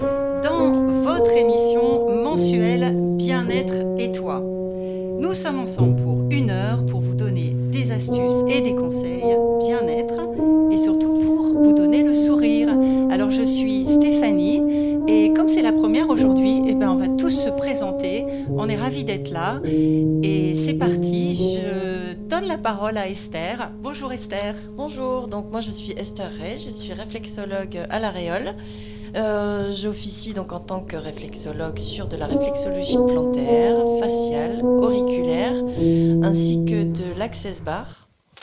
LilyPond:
\new Staff \with { instrumentName = "tuba" } { \time 4/4 \tempo 4 = 52 cis'8 c'8 ais4 f4 fis4~ | fis4 b,2 b4 | ais4 dis'4 d'4 c'4 | d'4 dis'4 c'4 cis'4 |
cis4 dis4 f8 fis8 gis4~ | gis1~ | gis1 | cis'8 b8 ais4 b4 e4 | }